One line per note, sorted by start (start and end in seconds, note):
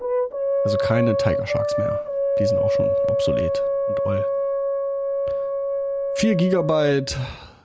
0.00 0.29 B4
0.30 1.47 C#5
1.47 2.05 D5
2.05 7.35 C#5